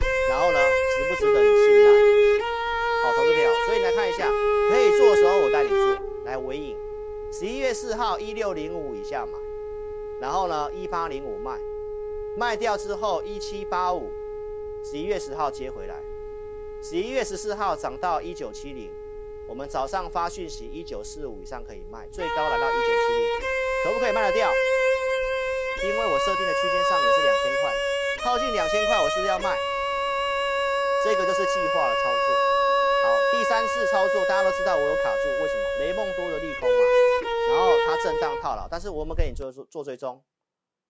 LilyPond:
\new Staff \with { instrumentName = "violin" } { \time 4/4 \tempo 4 = 50 c''4 gis'4 ais'4. gis'8~ | gis'8. g'16 gis'2.~ | gis'1~ | gis'1~ |
gis'2~ gis'8 ais'4 c''8~ | c''4. cis''2 dis''8~ | dis''8 cis''2.~ cis''8~ | cis''2~ cis''8 b'8 ais'4 | }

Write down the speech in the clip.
然后呢，值不值得你信赖？好，投资朋友，所以你来看一下，可以做的时候我带你做。来，尾影，十一月四号一六零五以下买，然后呢一八零五卖，卖掉之后一七八五，十一月十号接回来，十一月十四号涨到一九七零。我们早上发讯息，一九四五以上可以卖，最高来到一九七零，可不可以卖得掉？因为我设定的区间上缘是两千块嘛，靠近两千块，我是不是要卖？这个就是计划的操作。好，第三次操作，大家都知道我有卡住，为什么？雷梦多的利空嘛，然后它震荡套牢，但是我们给你做做做追踪，